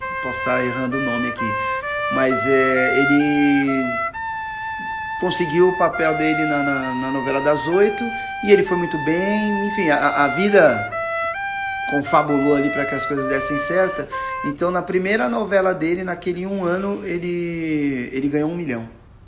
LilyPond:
\new Staff \with { instrumentName = "trumpet" } { \time 4/4 \tempo 4 = 132 c''2 d''4 c''4 | d''4 e''4 f''4 g''4 | e''4 a''2.~ | a''4 f''2 ais''4~ |
ais''4 g''2 a''4~ | a''2 f''4 g''8 f''8 | e''4 g''4. f''8 e''4~ | e''4 d''2 c''4 | }